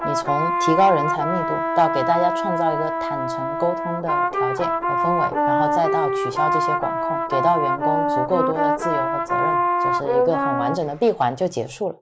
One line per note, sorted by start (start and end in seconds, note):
0.00 0.25 E4
0.25 1.18 F4
1.18 4.03 E4
4.07 4.32 F4
4.33 4.58 G4
4.59 4.82 E4
4.82 5.31 F4
5.34 5.83 D4
5.83 6.32 G4
6.35 6.81 F4
6.81 7.30 E4
7.30 7.79 F4
7.79 8.29 D4
8.29 8.54 C4
8.54 8.79 D4
8.79 9.29 E4
9.29 10.03 F4
10.06 10.30 B3
10.30 10.79 C#4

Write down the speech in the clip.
你从提高人才密度，到给大家创造一个坦诚沟通的条件和氛围，然后再到取消这些管控，给到员工足够多的自由和责任，就是一个很完整的闭环就结束了。